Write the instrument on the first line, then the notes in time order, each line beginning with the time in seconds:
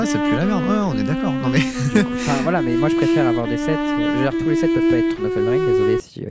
viola
0.02 D4
0.40 B3
0.89 C4
1.73 B3
2.56 E4
3.44 D4
4.31 E4
5.17 F#4